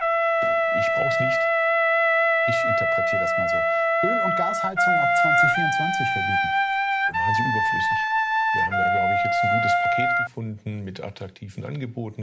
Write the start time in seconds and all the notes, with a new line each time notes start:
0.00 E5
4.76 F5
5.53 G5
7.13 A5
8.71 F5